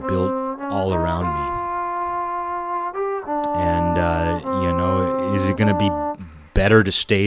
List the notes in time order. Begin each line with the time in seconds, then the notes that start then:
0.00 C4
0.57 C#4
0.90 D#4
1.21 F4
2.93 G4
3.25 D4
4.42 C4
5.58 D4